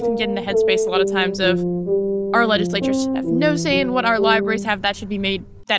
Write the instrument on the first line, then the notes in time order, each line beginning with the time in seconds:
tuba
0.00 A#3
0.49 A3
0.92 G3
1.42 F3
1.86 G3
2.54 F3
2.80 C4
3.23 E3
3.70 F#3
4.16 G3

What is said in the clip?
can get in the headspace a lot of times of our legislatures have no say in what our libraries have. That should be made, that